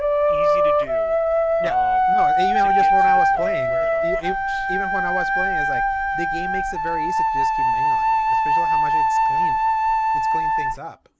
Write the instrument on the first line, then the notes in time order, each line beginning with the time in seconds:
flute
0.00 D5
0.86 E5
1.70 F#5
2.52 G5
3.36 E5
4.22 G5
6.73 A5